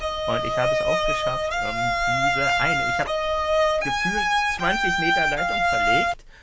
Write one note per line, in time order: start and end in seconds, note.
0.00 1.50 D#5
1.50 3.04 F5
3.07 3.81 D#5
3.81 4.58 G#5
4.59 5.36 G5
5.37 6.14 F5